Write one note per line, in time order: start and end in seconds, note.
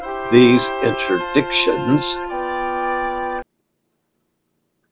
0.00 1.13 E4
0.00 1.16 G4
0.00 2.28 C5
0.00 1.17 G5
1.16 3.42 F4
1.16 2.30 F4
1.16 2.29 A5
2.28 3.42 B3
2.28 3.42 D5
2.28 3.42 G5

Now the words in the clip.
these interdictions.